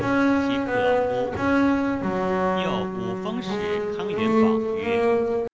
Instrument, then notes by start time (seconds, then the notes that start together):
double bass
0.00 C#4
0.66 B3
1.36 C#4
2.01 F#3
3.50 G#3
4.16 A3
4.83 A#3